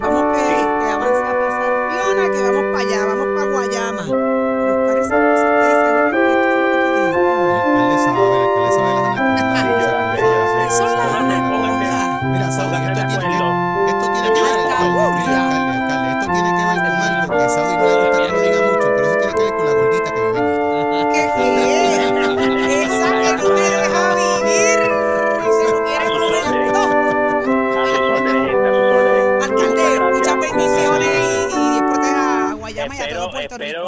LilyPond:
<<
  \new Staff \with { instrumentName = "trumpet" } { \time 4/4 \tempo 4 = 59 d''1 | e''4 f''4 g''4 a''4 | ais''4 g''4 a''8 g''4.~ | g''4 a''2 g''4 |
a''8 g''8 f''4 e''8 d''8 c''4 | f''2 e''4 d''4 | e''8 d''8 c''4 d''4 e''4 | d''4 c''4 b'4 a'4 | }
  \new Staff \with { instrumentName = "horn" } { \time 4/4 a'4 b'2. | c''4 d''4 c''2 | d''4 c''2.~ | c''1~ |
c''4 d''8 c''8 b'4 a'4~ | a'4 g'4. a'8 b'4~ | b'4 a'4 g'2~ | g'4. fis'8 g'4 fis'4 | }
  \new Staff \with { instrumentName = "trombone" } { \time 4/4 fis'2 g'2~ | g'4 a'4 g'4 f'4~ | f'4 e'4 f'2 | e'4 f'2~ f'8 e'8 |
f'8 e'8 d'4 e'2 | d'2 e'8 fis'8 g'8 f'8 | e'2 d'4 c'4 | b4 c'4 d'8 e'8 fis'4 | }
  \new Staff \with { instrumentName = "tuba" } { \time 4/4 d'4 b4 g2 | c'4 d'4 e'4 f'8 d'8 | g'8 g8 c'8 ais8 a8 ais8 c'4 | c4 f8 g8 a8 f8 c'4 |
f4 ais8 a8 gis4 a4 | d'4 b4 c'4 g4 | gis4 a4 b4 c'4 | g4 a4 b8 cis'8 d'4 | }
>>